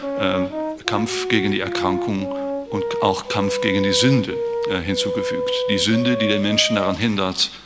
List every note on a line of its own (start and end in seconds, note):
0.00 0.49 C#4
0.49 0.76 D#4
0.84 1.05 F4
1.05 1.59 F#4
1.62 2.14 F4
2.14 2.66 C#4
2.66 3.20 A#4
3.24 4.27 B4
4.27 4.81 A#4
4.85 5.89 B4
5.89 6.42 C#5
6.42 6.96 D#5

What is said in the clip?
äh, Kampf gegen die Erkrankung und auch Kampf gegen die Sünde hinzugefügt. Die Sünde, die den Menschen daran hindert,